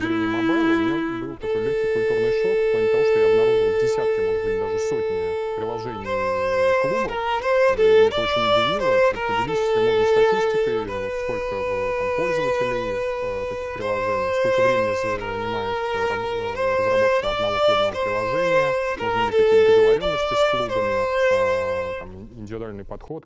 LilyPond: \new Staff \with { instrumentName = "violin" } { \time 4/4 \tempo 4 = 87 e'2 a'2~ | a'1~ | a'8. c''4. ais'8 c''8 a'8 d''16~ | d''8. c''8 ais'8 a'2 b'16~ |
b'1 | c''2 ais'2 | c''4 d''4 c''4. ais'8 | a'4 d''4 c''2 | }